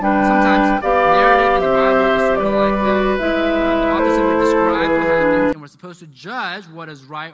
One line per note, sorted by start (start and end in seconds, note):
0.00 0.79 G3
0.00 0.79 D4
0.00 0.81 B4
0.00 0.81 G5
0.81 1.61 B3
0.81 2.79 G4
0.81 1.60 D5
0.81 1.60 F5
1.60 2.39 C4
1.60 2.38 C5
1.60 2.35 E5
2.35 3.18 G3
2.35 4.36 B4
2.35 3.14 D5
2.80 3.19 F#4
3.18 3.97 G#3
3.18 5.16 E4
3.18 3.97 E5
3.97 4.76 A3
3.97 4.76 C5
4.38 4.73 A4
4.73 5.53 E3
4.73 5.51 G#4
4.73 5.53 B4
5.17 5.53 D4